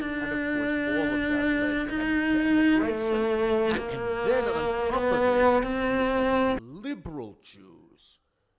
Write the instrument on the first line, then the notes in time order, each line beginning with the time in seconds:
cello
0.00 D4
1.89 D#4
2.81 A3
3.77 A#3
4.93 B3
5.62 C4